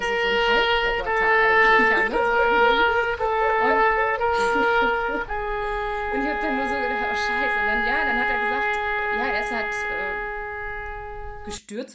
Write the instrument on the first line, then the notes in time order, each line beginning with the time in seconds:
oboe
0.00 A#4
1.05 A4
2.11 A#4
3.19 A4
4.19 A#4
5.27 G#4